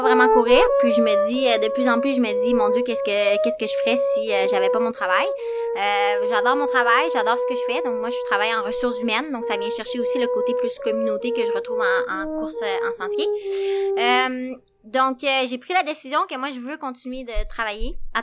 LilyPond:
\new Staff \with { instrumentName = "horn" } { \time 4/4 \tempo 4 = 134 a'4 b'8 cis''8 d''4 cis''4~ | cis''4 b'4. cis''8 dis''4 | cis''4. b'4. cis''4 | ais'4 b'2.~ |
b'1~ | b'4 ais'4 b'2 | cis''4 ais'4 b'4 dis'4 | ais'4 gis'4 g'2 | }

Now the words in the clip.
vraiment courir. Puis je me dis, euh, de plus en plus, je me dis, mon Dieu, qu'est-ce que qu'est-ce que je ferais si euh, j'avais pas mon travail? Euh, j'adore mon travail, j'adore ce que je fais. Donc moi, je travaille en ressources humaines, donc ça vient chercher aussi le côté plus communauté que je retrouve en, en course euh, en sentier. Euh, donc euh, j'ai pris la décision que moi je veux continuer de travailler à